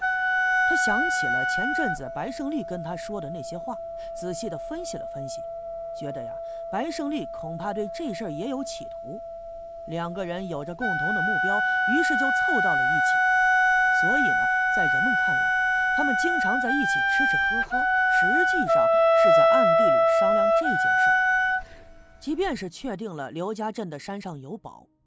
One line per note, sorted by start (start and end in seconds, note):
0.00 1.96 F#5
1.96 10.80 E5
10.80 16.65 F#5
16.65 17.64 G5
17.70 18.66 F#5
18.66 20.62 E5
20.62 21.61 F#5